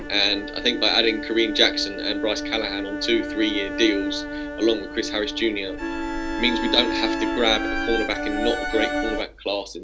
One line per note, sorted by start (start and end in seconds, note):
0.00 5.77 D4
0.00 5.78 D4
0.00 9.22 A4
0.00 5.77 F#5
5.77 8.09 C#4
5.77 8.10 E4
5.77 7.50 A5
7.52 8.09 G5
8.09 9.22 D4
8.09 9.22 F#5